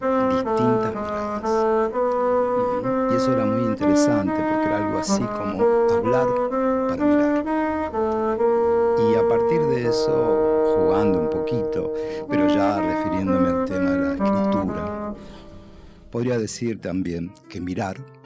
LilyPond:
\new Staff \with { instrumentName = "bassoon" } { \time 4/4 \tempo 4 = 127 c'4 a4 gis4 a4 | b2 c'2 | d'4 dis'4.~ dis'16 g16 gis8. ais16~ | ais8. b4 c'4 d'4 dis'16~ |
dis'8. a4 ais2~ ais16~ | ais8. dis2.~ dis16~ | dis2 d'4 dis'4 | c'4 cis'4 g4 gis4 | }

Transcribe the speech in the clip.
distintas miradas. Y eso era muy interesante porque era algo así como hablar para mirar. Y a partir de eso, jugando un poquito, pero ya refiriéndome al tema de la escritura, podría decir también que mirar